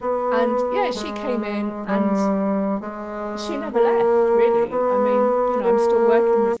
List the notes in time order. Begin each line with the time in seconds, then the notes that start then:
0.00 B3
0.94 G#3
1.87 G3
2.80 G#3
3.72 A#3
4.70 B3
5.62 A#3